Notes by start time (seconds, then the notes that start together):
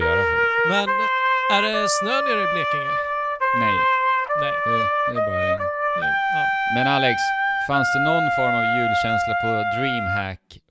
0.00 A#4
0.86 C5
1.72 D5
3.40 C5
4.28 D5
5.14 D#5
5.58 D5
6.01 G5
7.71 F5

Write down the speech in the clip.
göra Fabian. Men är det snö nere i Blekinge? Nej, Nej. det, det är bara regn. Det, ja. Men Alex, fanns det någon form av julkänsla på DreamHack